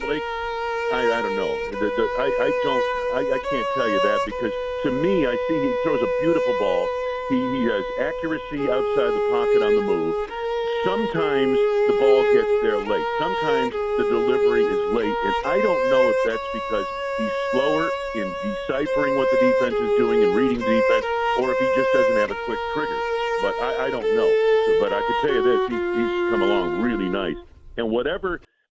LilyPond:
\new Staff \with { instrumentName = "violin" } { \time 4/4 \tempo 4 = 70 ais'2 b'2 | cis''4 b'2.~ | b'2 gis'2 | ais'4 gis'2 ais'4 |
gis'4. ais'8 c''4 cis''4~ | cis''2 c''4 gis'4 | c''8 ais'8 c''4 ais'2 | a'4 ais'8 fis'8 f'2 | }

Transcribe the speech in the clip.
the league? I, I don't know. The, the, I, I don't. I, I can't tell you that because to me, I see he throws a beautiful ball. He he has accuracy outside the pocket on the move. Sometimes the ball gets there late. Sometimes the delivery is late, and I don't know if that's because he's slower in deciphering what the defense is doing and reading the defense, or if he just doesn't have a quick trigger. But I, I don't know. So, but I could tell you this: he's he's come along really nice, and whatever